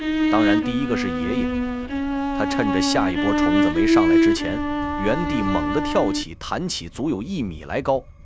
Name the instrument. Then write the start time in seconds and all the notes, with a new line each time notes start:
viola
0.00 D#4
0.62 B3
1.89 C#4
3.15 D4
3.74 E4
4.38 D4